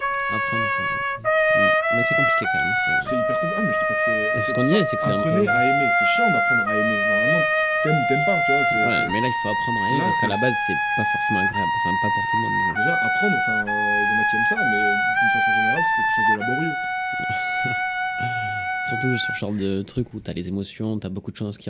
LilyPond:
\new Staff \with { instrumentName = "trumpet" } { \time 4/4 \tempo 4 = 99 cis''2 dis''4 e''4 | fis''4 dis''2.~ | dis''4 f''2 dis''4~ | dis''4 f''2 ais''4~ |
ais''4 gis''2 ais''4~ | ais''4 fis''4. gis''4. | fis''4 g''4 a''4 fis''4~ | fis''1 | }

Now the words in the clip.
Apprendre. à- Mm. Mais c'est compliqué quand même. C'est C'est hyper compliqué. Ah, mais je dis pas que c'est. Ce qu'on ça, c'est que c'est un Apprenez peu- à aimer. C'est chiant d'apprendre à aimer. Normalement, t'aimes ou t'aimes pas, tu vois. Ouais, mais là, il faut apprendre à aimer Là, parce qu'à la base, c'est pas forcément agréable. Enfin, pas pour tout le monde, du moins. Déjà, apprendre, enfin, il y en a qui aiment ça, mais d'une façon générale, c'est quelque chose de laborieux. Surtout sur ce genre de truc où t'as les émotions, t'as beaucoup de choses qui